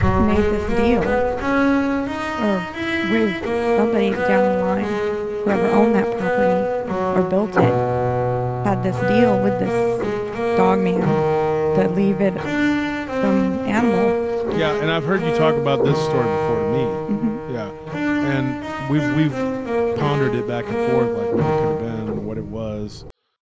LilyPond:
\new Staff \with { instrumentName = "double bass" } { \time 4/4 \tempo 4 = 87 fis8 gis8 ais8 b8 cis'4 dis'4 | e'4 ais4 b4 gis4 | ais4 b4 fis4 b,4~ | b,4 b4 ais8 gis8 ais4 |
dis2 d'4 c'4 | ais4 gis4 ais4 dis4~ | dis2 d'4 dis'8 d'8 | c'8 ais8 gis4 ais4 dis4 | }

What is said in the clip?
made this deal or with somebody down the line, whoever owned that property or built it, had this deal with this dog man to leave it uh, some animal. Yeah. And I've heard you talk about this story before to me. hmm Yeah, and we've we've pondered it back and forth, like what it could have been, what it was.